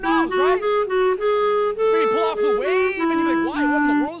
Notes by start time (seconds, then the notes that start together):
0.02 E4
0.28 F#4
0.59 G#4
0.86 F#4
1.17 G#4
1.75 A4
2.34 G#4
2.61 F#4
2.96 E4
3.52 D4